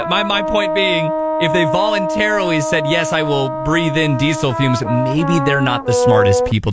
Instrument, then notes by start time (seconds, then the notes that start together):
trombone
0.00 E4
0.31 D#4
4.49 E4
4.84 D#4
5.17 C#4
5.84 B3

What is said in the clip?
I, my my point being, if they voluntarily said yes, I will breathe in diesel fumes, maybe they're not the smartest people